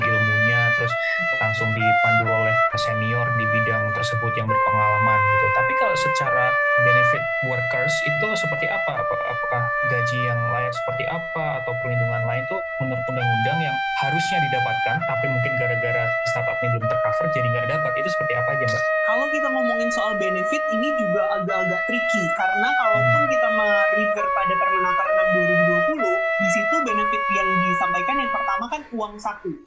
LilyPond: \new Staff \with { instrumentName = "trumpet" } { \time 4/4 \tempo 4 = 67 d''4 e''4 f''8 e''8 d''4~ | d''4 c''2 d''4 | e''2 d''2 | e''2~ e''8. g''4~ g''16~ |
g''8. e''2 dis''4~ dis''16~ | dis''1 | e''4 fis''8 e''8 dis''4 cis''4 | dis''4 e''4 cis''2 | }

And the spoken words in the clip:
ilmunya terus langsung dipandu oleh senior di bidang tersebut yang berpengalaman gitu. Tapi kalau secara benefit workers itu seperti apa? Apakah gaji yang layak seperti apa atau perlindungan lain tuh menurut undang-undang yang harusnya didapatkan tapi mungkin gara-gara startup ini belum tercover jadi nggak dapat itu seperti apa aja mbak? Kalau kita ngomongin soal benefit ini juga agak-agak tricky karena karena kalaupun hmm. kita merefer pada Permenaker 6 2020, di situ benefit yang disampaikan yang pertama kan uang saku.